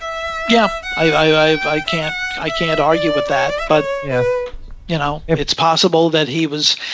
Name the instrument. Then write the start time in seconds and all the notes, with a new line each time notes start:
violin
0.00 E5
0.82 F#5
1.22 G5
1.86 E5
2.01 F#5
2.46 E5
2.91 D5
3.28 C#5
3.49 D5
3.58 E5
3.69 C#5
4.09 B4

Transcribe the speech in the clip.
yeah. I, I I I can't I can't argue with that, but Yeah. you know If- it's possible that he was